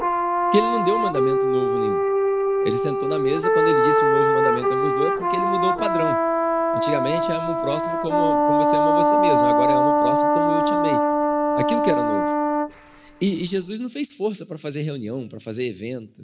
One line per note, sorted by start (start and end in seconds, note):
0.00 1.13 F4
1.13 3.42 G4
3.42 4.58 A4
4.61 5.19 G4
5.19 5.77 F4
5.77 8.08 E4
8.08 12.69 D4